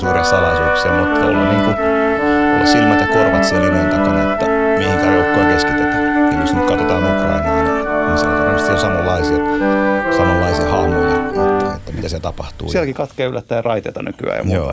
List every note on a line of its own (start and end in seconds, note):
0.00 0.87 B3
0.00 1.09 B3
0.00 1.32 F#4
0.00 1.32 D5
0.88 1.75 D4
1.09 1.31 A3
1.32 1.75 G3
1.32 1.76 B4
1.32 2.19 E5
1.76 2.16 A3
1.76 2.19 C#4
1.76 3.93 A4
2.16 2.59 D3
2.16 3.06 D4
2.16 3.06 F#5
2.62 3.05 D4
3.06 3.28 A3
3.06 3.49 C#4
3.06 3.49 E5
3.30 3.50 G3
3.49 3.94 F#3
3.49 4.36 D4
3.49 3.71 D5
3.71 4.80 E5
3.95 4.36 G3
3.95 4.37 B4
4.36 4.80 A3
4.36 4.82 C#4
4.36 6.54 A4
4.80 6.11 D3
4.80 7.42 D4
4.80 6.97 F#5
6.13 6.33 D4
6.33 6.52 C#4
6.52 6.74 B3
6.52 7.42 B4
6.75 6.97 A3
6.99 7.42 G3
6.99 7.64 E5
7.42 7.84 A3
7.42 7.86 C#4
7.42 7.83 A4
7.64 9.16 D5
7.83 9.58 D3
7.83 9.16 A3
7.83 9.57 F#4
9.16 10.02 D4
9.16 9.58 A4
9.58 10.03 G3
9.58 10.89 G4
9.58 10.01 B4
10.02 10.46 E3
10.02 10.45 E4
10.02 10.25 C5
10.25 10.44 B4
10.44 11.33 D3
10.44 10.67 A3
10.44 10.66 A4
10.67 10.89 B3
10.67 10.90 G4
10.89 11.31 C4
10.89 11.33 F#4
10.89 11.30 A4
11.30 11.77 G2
11.30 11.75 B3
11.30 11.79 D4
11.30 11.73 G4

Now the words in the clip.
suuria salaisuuksia, mutta olla, niin kuin, olla silmät ja korvat siellä linjojen takana, että mihinkä joukkoja keskitetään. Eli jos nyt katsotaan Ukrainaa, niin, niin siellä todennäköisesti on samanlaisia, samanlaisia hahmoja, että, että mitä siellä tapahtuu. Sielläkin katkee yllättäen raiteita nykyään ja muuta.